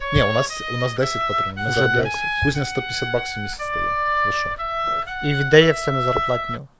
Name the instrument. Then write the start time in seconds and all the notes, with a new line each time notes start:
oboe
0.00 C#5
0.49 D#5
1.01 E5
1.56 F#5
2.04 G#5
2.54 F#5
3.58 D5
4.58 E5
5.06 F#5
5.59 E5